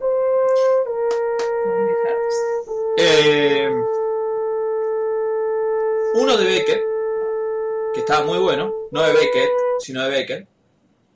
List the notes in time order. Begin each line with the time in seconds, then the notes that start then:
0.00 C5
0.85 A#4
2.67 A4
8.92 B4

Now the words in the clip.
Vamos dejarlos. Eh, uno de Beckett, que estaba muy bueno, no de Beckett, sino de Beckett,